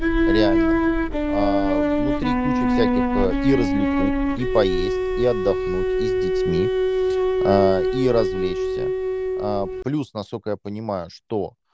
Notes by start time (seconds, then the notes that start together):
0.00 E4
1.12 D4
2.21 B3
3.29 C#4
4.39 F#4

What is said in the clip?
реально. А, внутри куча всяких э, и развлекух, и поесть, и отдохнуть, и с детьми, а, и развлечься. А, плюс, насколько я понимаю, что